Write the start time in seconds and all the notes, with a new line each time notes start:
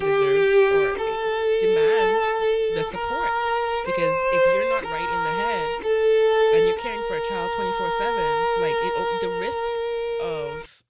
0.00 G4
0.98 A4
2.93 A#4
3.84 C5
4.83 A#4
5.83 A4
6.77 A#4